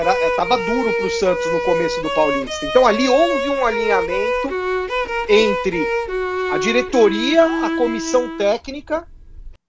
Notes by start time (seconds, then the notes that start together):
0.00 B4
0.41 A#4
1.24 B4
2.03 C#5
2.46 D#5
2.86 C#5
3.67 A#4
4.07 B4
4.49 F#4
4.89 B4
5.06 A#4
5.27 B4
5.71 A#4
6.08 F#4
6.92 E4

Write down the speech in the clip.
Era, é, duro para o Santos no começo do Paulista. Então ali houve um alinhamento entre a diretoria, a comissão técnica